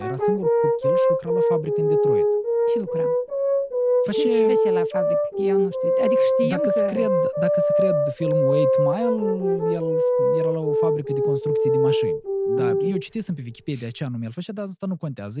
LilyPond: \new Staff \with { instrumentName = "horn" } { \time 4/4 \tempo 4 = 147 fis'8 gis'8 ais'4 c''4 ais'4 | gis'2 ais'4 b'4 | cis''4 b'4 a'2 | d''4 g'4 c''2 |
d''4 c''4 d''2 | c''2 b'8 a'8 g'8 a'8 | b'2 a'4 gis'4 | a'2 g'2 | }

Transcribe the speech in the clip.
Era singur cu copil și lucra la fabrică în Detroit. ce lucra? Face- Ce și face la fabrică? Că eu nu știu. Adică știam Dacă, că... se cred, dacă se cred filmul 8 Mile, el era la o fabrică de construcții de mașini. Da, Ah, ok. eu citisem pe Wikipedia ce anume el făcea, dar asta nu contează.